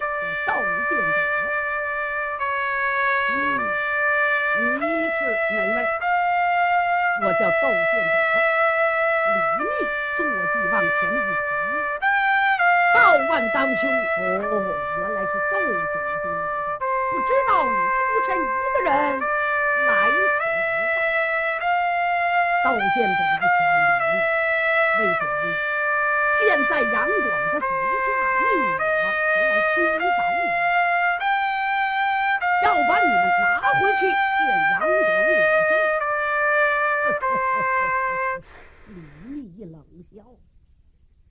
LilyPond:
\new Staff \with { instrumentName = "trumpet" } { \time 4/4 \tempo 4 = 50 d''2 cis''4 d''4 | e''4 f''4 e''2 | d''2 g''8 f''8 e''4 | d''2 c''2 |
d''4 e''4 f''4 g''8 f''8 | e''4 d''2 c''4 | dis''4 f''4 g''4 f''4 | g''4 dis''4 d''4 c''4 | }